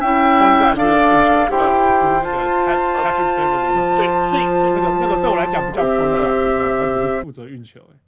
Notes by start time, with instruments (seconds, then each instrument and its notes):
0.00 bassoon C#4, clarinet E4, oboe E5, flute G5
0.74 bassoon D4, clarinet A4, oboe D5, flute F5
1.47 bassoon E4, clarinet G4, oboe C5, flute G5
2.22 clarinet F4, bassoon F4, flute A5
3.73 bassoon F3
5.73 bassoon C4, clarinet G4, flute E5